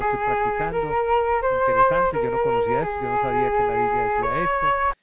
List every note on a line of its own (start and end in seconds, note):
0.00 0.70 G#4
0.71 1.41 A#4
1.41 2.12 C5
2.12 2.82 A#4
2.82 4.22 G#4
4.22 4.93 C#5